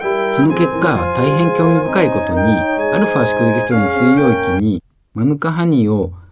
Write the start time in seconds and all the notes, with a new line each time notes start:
0.00 G3 E4 A#4 G5
0.46 F3 C4 G#4 G#5
0.70 E3 A#4
0.93 F3 F4 C5
1.17 G3
1.41 G#3
1.62 A#3
1.86 C4 D#4
2.09 C#4
2.30 D#4 A#4 G5
2.57 C#5
2.76 G#3 G#5
3.02 C5
3.70 C#4 G#4 F5
3.93 C4
4.16 A#3 A#4 G5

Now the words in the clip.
その結果、大変興味深いことに、アルファシクデキストリン水溶液にマヌカハニーを